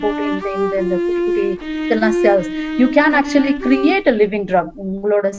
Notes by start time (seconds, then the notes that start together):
0.00 D4
0.40 G4
0.76 F4
1.61 D#4
2.00 F4
2.37 D#4
3.02 D4
3.10 C4
3.23 D4
3.60 G4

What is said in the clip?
போட்டு இந்த இந்த இந்த குட்டி குட்டி இதெல்லாம் cells you can actually create a living drug உங்களோட